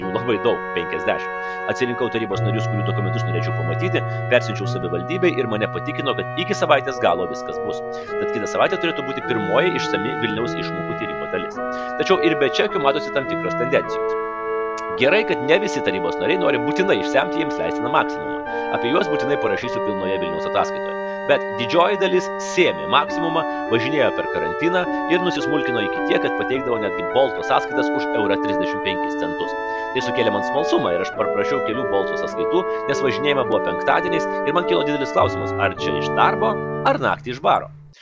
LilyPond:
<<
  \new Staff \with { instrumentName = "trumpet" } { \time 4/4 \tempo 4 = 52 cis''2 e''2 | dis''2. e''4 | fis''4 e''4 dis''4 e''4 | cis''4 fis''2. |
g''4 ais''2. | a''2 g''4 e''8 fis''16 g''16 | fis''8 d''8 a''4. gis''16 fis''16 e''8 d''8 | cis''4 d''4 e''4 d''4 | }
  \new Staff \with { instrumentName = "horn" } { \time 4/4 ais'2 cis''2 | b'1~ | b'1 | a'1 |
ais'8 c''8 d''2.~ | d''4. cis''8 b'4 a'4~ | a'2 d''4 e''8 gis'8 | a'2~ a'8 g'8 fis'4 | }
  \new Staff \with { instrumentName = "trombone" } { \time 4/4 fis'1~ | fis'2. gis'4 | a'4 gis'4 fis'4 e'4~ | e'4 d'2.~ |
d'4 g'2. | fis'8 g'8 a'8 fis'8 g'8 fis'8 e'4 | d'4. e'8 fis'4 b8 e'8~ | e'4 d'4. cis'8 a4 | }
  \new Staff \with { instrumentName = "tuba" } { \time 4/4 fis2 ais,2 | b,2 b8 ais8 gis8 fis8 | e8 dis8 e8 gis8 b8 a8 gis8 e8 | a4 d'2. |
ais8 a8 g2. | d'8 e'8 fis'8 d'8 e'8 d'8 cis'4 | d'4. cis'8 b8 a8 gis8 g8 | a8 g8 fis8 g8 a8 g,8 d4 | }
>>